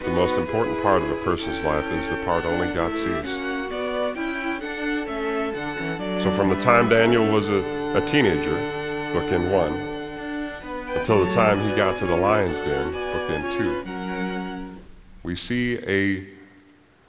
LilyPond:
<<
  \new Staff \with { instrumentName = "violin" } { \time 4/4 \tempo 4 = 130 b'2. g''4~ | g''4 fis''4 e''4 fis''4 | d''4 g''4 fis''4 e''4 | fis''4 d''4 e''2 |
fis''1~ | fis''2.~ fis''8 g''8 | a''4 gis''2 fis''4 | gis''2 fis''2 | }
  \new Staff \with { instrumentName = "violin" } { \time 4/4 fis'4 gis'2 a'4~ | a'2~ a'8 g'8 fis'4~ | fis'4 e'4 a'2~ | a'2 b'4 a'4~ |
a'1~ | a'2. b'4 | cis''4 d''4 cis''8 b'8 a'4 | d''4 cis''8 b'8 ais'2 | }
  \new Staff \with { instrumentName = "viola" } { \time 4/4 dis'4 e'2.~ | e'4 d'4 e'4 cis'4 | b4 e'4 d'4 cis'4 | d'8 cis'8 d'2 cis'4 |
d'1~ | d'1 | a4 fis'4 f'4 fis'4~ | fis'4 f'4 cis'2 | }
  \new Staff \with { instrumentName = "cello" } { \time 4/4 b4 e'2 cis'4~ | cis'4 d'4 a4 ais4 | b4 cis'4 d'4 a4 | d8 e8 fis4 g4 a4 |
d1~ | d2 d'4 b4 | fis4 b4 cis'4 d'8 cis'8 | b4 cis'4 fis2 | }
>>